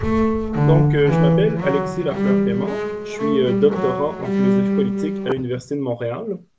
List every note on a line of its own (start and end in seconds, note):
0.02 0.55 A3
0.55 1.08 D3
1.08 1.60 E3
1.60 2.13 F#3
2.14 2.66 G3
2.66 3.18 G#3
3.18 3.44 A3
3.44 3.70 G3
3.74 4.23 F#3
4.23 5.30 G3